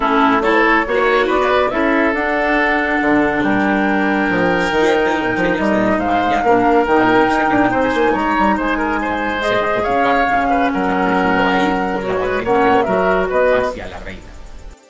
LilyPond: <<
  \new Staff \with { instrumentName = "flute" } { \time 4/4 \tempo 4 = 140 a'4 cis''2 d''4 | e''4 fis''2. | g''1~ | g''4 dis''4 f''2 |
g''2~ g''16 gis''8. ais''4 | gis''2 dis''4 f''4~ | f''4 fis''2. | cis''4 fis''4 e''4 dis''4 | }
  \new Staff \with { instrumentName = "oboe" } { \time 4/4 e'4 a'4 cis''4 b'4 | a'1 | ais'1~ | ais'2 c''4 ais'4~ |
ais'2 c''4 cis''4 | c''8 ais'8 c''2 cis''4~ | cis''8 b'8 ais'2.~ | ais'8 b'8 cis''4 ais'4 b'4 | }
  \new Staff \with { instrumentName = "clarinet" } { \time 4/4 cis'4 e'4 fis'2 | e'4 d'2.~ | d'2. dis'4~ | dis'2. d'4 |
dis'1~ | dis'2 gis'2 | cis'1 | fis'4 cis'4 fis'2 | }
  \new Staff \with { instrumentName = "bassoon" } { \time 4/4 a2 ais4 b4 | cis'4 d'2 d4 | g2 f4 dis4~ | dis8 f8 g4 gis4 ais4 |
dis4 dis'8 d'8 c'8 ais8 gis8 g8 | gis2. cis'4 | cis4 fis2.~ | fis8 gis8 ais4 fis4 b4 | }
>>